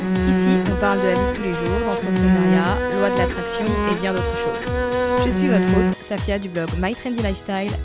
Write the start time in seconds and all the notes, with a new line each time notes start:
0.00 F#3
0.68 B3
1.37 A#3
2.01 F#3
2.64 B3
3.32 A#3
3.65 G#3
3.96 A#3
4.64 B3
5.30 F#3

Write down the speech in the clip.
Ici, on parle de la vie de tous les jours, d'entrepreneuriat, loi de l'attraction et bien d'autres choses. Je suis votre hôte, Safia du blog My Trendy Lifestyle.